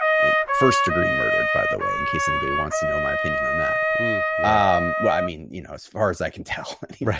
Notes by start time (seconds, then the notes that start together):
0.00 D#5
0.47 C#5
0.88 D#5
1.79 C#5
2.71 D#5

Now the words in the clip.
And first degree murdered, by the way, in case anybody wants to know my opinion on that. Mm, yeah. Um, well, I mean, you know, as far as I can tell, anyway.